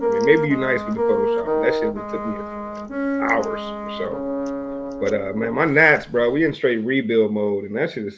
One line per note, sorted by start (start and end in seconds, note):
0.00 0.48 A#3
0.48 0.96 G#3
0.96 1.44 A#3
1.44 1.92 D#3
1.94 2.88 G#3
2.88 3.36 C#4
3.37 4.09 G#3
4.10 5.54 C#3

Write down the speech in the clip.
I mean, maybe you're nice with the Photoshop, but that shit would have took me like hours or so. But uh man, my Nats, bro, we in straight rebuild mode, and that shit is